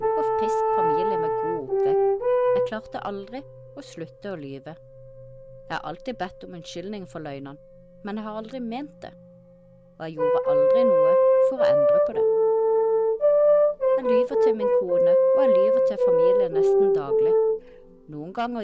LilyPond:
\new Staff \with { instrumentName = "horn" } { \time 4/4 \tempo 4 = 109 a'2. g'4 | b'4 c''2.~ | c''1~ | c''1~ |
c''2~ c''8 b'8 c''4~ | c''4 d''4 a'2 | d''4 c''8 b'8 a'8 b'8 c''4~ | c''4 b'4 g'4 a'4 | }